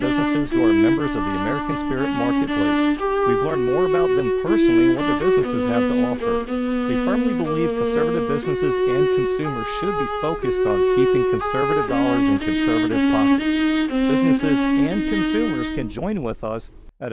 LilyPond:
\new Staff \with { instrumentName = "viola" } { \time 4/4 \tempo 4 = 121 d'4 e'4 d'2 | cis'4 d'4 g'4 fis'4~ | fis'4 e'4 d'8 fis'8 b4~ | b8 ais8 b2 ais4~ |
ais4 fis'2 gis'4~ | gis'4 fis'2 gis'4 | cis'4 dis'4 cis'4 dis'4 | c'4 cis'4 dis'2 | }